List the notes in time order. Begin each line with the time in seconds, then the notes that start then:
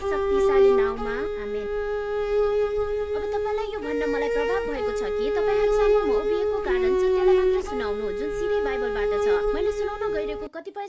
0.00 G4
0.97 G#4
3.82 A#4
4.75 G#4
6.65 F#4
7.65 G#4